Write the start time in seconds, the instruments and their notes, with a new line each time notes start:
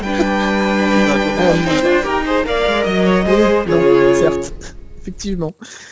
0.00 cello G3, viola D4, violin B4 G5
1.64 cello C4, viola D#4, violin C5
1.82 cello D4, viola F4
2.02 cello D#4, viola G4, violin A#4
2.26 viola G#4, violin C5
2.43 cello A#3, viola A#4, violin D5 F5
2.66 cello G#3
2.83 cello F#3, violin D#5
3.04 violin C#5
3.25 cello G#3, viola G#4, violin C5
3.66 cello C#3, viola F4, violin G#4 C#5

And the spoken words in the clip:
C'est pas à toi qu'on va Euh, apprendre ça. Oui, non, certes, effectivement.